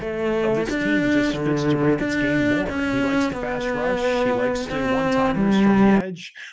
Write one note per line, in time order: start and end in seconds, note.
0.00 0.67 A3
0.69 1.33 D4
1.33 1.98 D3
1.98 2.65 D4
2.69 3.32 C#4
3.32 4.65 B3
4.69 5.35 C4
5.35 6.01 G3